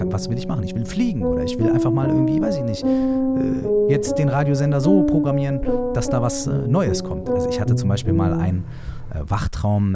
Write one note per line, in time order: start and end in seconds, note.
0.00 1.21 F#3
1.21 1.60 B3
1.60 2.00 E4
2.02 2.40 D#4
2.40 2.81 C#4
2.82 3.62 C4
3.63 4.03 G#3
4.06 4.83 C#4
4.83 5.23 D4
5.23 5.63 C#4
5.65 6.05 B3
6.05 6.44 C#4
6.44 6.84 C#3
6.85 7.25 F#3
7.26 7.65 B3
7.65 8.05 B2
8.06 8.46 E3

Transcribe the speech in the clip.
was will ich machen? Ich will fliegen oder ich will einfach mal irgendwie, weiß ich nicht, äh, jetzt den Radiosender so programmieren, dass da was äh, Neues kommt. Also ich hatte zum Beispiel mal einen äh, Wachtraum,